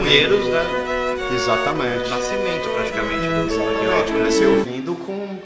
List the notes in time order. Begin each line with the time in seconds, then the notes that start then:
0.00 B2 F#4 B4 D#5
0.59 B3
0.85 E5
1.16 A#3 C#5 F#5
1.73 B3 B4 D#5
2.61 A3
2.91 G#3 E4 E5
3.18 E3
3.48 A3 A4 C#5
4.07 C#4 E4 A4
4.35 G3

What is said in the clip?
pioneiros, né? Exatamente. Nascimento praticamente do, do punk Exatamente. rock, né? Comecei ouvindo com...